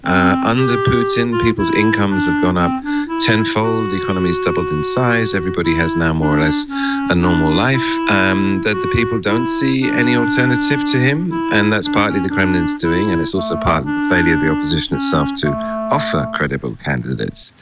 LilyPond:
\new Staff \with { instrumentName = "clarinet" } { \time 4/4 \tempo 4 = 117 c'4 g'4. f'8 e'4 | d'4 c'8 d'8 e'4 fis'4~ | fis'2. e'4 | d'4 cis'4 d'4 e'4~ |
e'4 fis'4 e'4 d'4~ | d'2 e'4 d'8 cis'8 | d'4 e'4 a4 d'4~ | d'4 cis'4 a2 | }